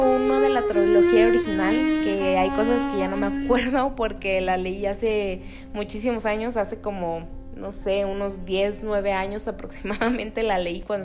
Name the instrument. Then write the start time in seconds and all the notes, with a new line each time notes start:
viola
0.01 G#4
0.73 F4
1.44 D#4
2.18 C#4
3.62 C4